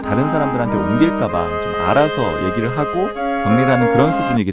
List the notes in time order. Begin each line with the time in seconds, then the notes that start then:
0.00 G#3 C4 D#4 G#4
0.61 G3 D#4 A#4 D#5
1.27 G#3 G#4 C5
3.14 C#4 C#5 F5
3.47 C4
3.77 A#3 C#4
4.05 G#3 C5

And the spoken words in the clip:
다른 사람들한테 옮길까봐 좀 알아서 얘기를 하고 격리를 하는 그런 수준이기